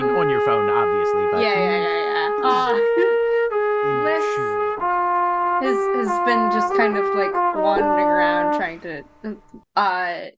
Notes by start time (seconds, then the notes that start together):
0.00 G#4
2.65 A#4
3.50 G#4
4.80 F4
5.64 G4
6.06 F4
6.70 G4
6.80 G#4
6.92 G4
7.33 F4
7.54 D#4
7.78 D4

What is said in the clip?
mean, on your phone, obviously, but yeah, yeah, hmm. yeah, yeah. Uh, in your Liss- shoe. Has has been just kind of like wandering around trying to uh